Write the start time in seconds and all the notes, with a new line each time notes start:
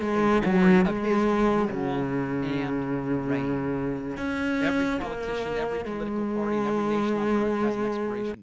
0.00 G#3
0.45 F#3
0.85 G#3
1.70 C#3
4.17 C#4
5.02 A#3
5.85 G#3